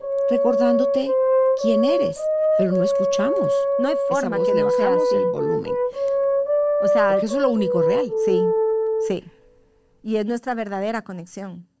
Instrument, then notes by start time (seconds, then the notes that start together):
horn
0.00 C#5
1.05 C5
1.58 C#5
2.16 D#5
2.69 C#5
4.29 B4
5.36 A4
5.65 B4
5.92 C#5
6.45 D5
7.27 C#5
7.55 B4
8.08 A4